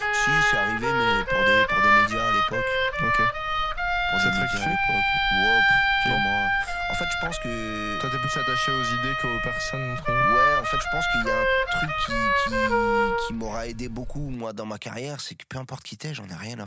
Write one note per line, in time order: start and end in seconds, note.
0.00 0.80 G#4
0.82 1.23 A#4
1.27 1.67 C5
1.67 2.09 D5
2.09 2.51 D#5
2.52 2.91 C5
2.91 3.33 D5
3.33 3.74 D#5
3.77 4.60 F5
4.60 6.66 G5
6.66 7.29 F5
7.30 10.01 D#5
10.04 10.62 D5
10.62 10.83 D#5
10.84 11.25 F5
11.25 11.66 C5
11.66 11.87 F5
11.87 12.08 D#5
12.08 12.50 C#5
12.51 12.69 C5
12.69 13.32 A#4